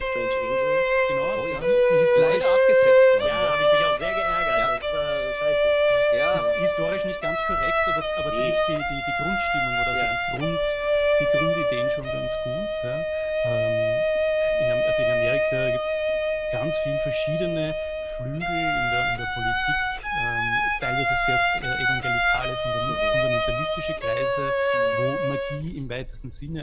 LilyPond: \new Staff \with { instrumentName = "violin" } { \time 4/4 \tempo 4 = 75 c''2 b'4 c''4 | d''4 e''4 d''2~ | d''4 e''4 dis''4 f''4~ | f''4 d''2 dis''4~ |
dis''1~ | dis''2. f''4 | fis''4 gis''4 f''4 fis''8 f''8 | dis''2 cis''2 | }